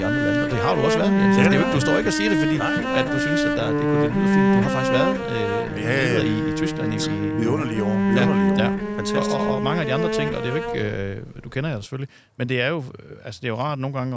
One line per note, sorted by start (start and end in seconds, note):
0.00 0.50 D4
0.50 0.75 A#3
0.75 1.00 A3
1.00 1.52 G3
1.54 1.79 C4
1.79 2.03 D4
2.03 2.54 D#4
2.58 2.82 D4
2.82 3.07 C4
3.07 3.58 D4
3.59 4.11 D3
4.11 4.63 G3
4.65 5.15 C4
5.15 5.67 A#3
5.67 7.74 D#3
7.74 8.78 G3
8.78 9.81 G#3
9.81 10.32 A3
10.32 10.84 A#3